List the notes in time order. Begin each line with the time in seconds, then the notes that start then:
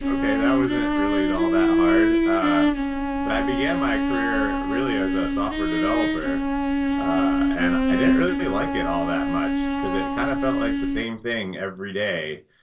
0.01 C#4
0.69 D4
1.38 E4
2.41 D4
2.75 C#4
5.51 D#4
6.23 C#4
7.57 C4
8.28 C#4